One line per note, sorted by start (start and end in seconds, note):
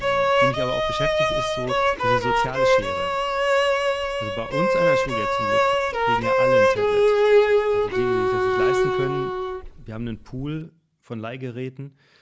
0.00 0.53 C#5
0.53 1.66 D#5
1.67 1.96 C#5
1.99 2.20 B4
2.20 2.49 A#4
2.54 2.82 C5
2.82 4.51 C#5
4.51 5.07 C5
5.09 5.93 C#5
5.93 6.21 A#4
6.22 6.75 C5
6.75 7.89 G#4
7.91 9.61 F#4